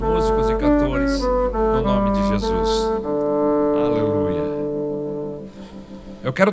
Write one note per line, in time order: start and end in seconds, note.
0.00 0.60 A3
0.60 0.90 D4
0.90 1.19 C#4
1.19 1.49 B3
1.52 1.82 A3
1.82 2.40 G3
2.40 3.00 A3
3.02 5.42 D3